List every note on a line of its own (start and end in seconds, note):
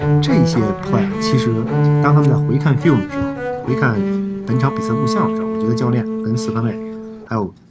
0.00 0.27 D3
0.27 0.55 E3
0.58 0.84 F#3
0.84 1.12 G3
1.12 1.68 A3
1.69 2.81 D3
2.81 3.09 D4
3.09 3.35 C#4
3.35 3.63 B3
3.67 3.94 A3
3.94 4.48 G3
4.48 7.27 A3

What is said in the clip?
这些 play 其实 当他们在回看 film 的时候，回看 本场比赛录像的时候，我觉得教练跟四分卫还有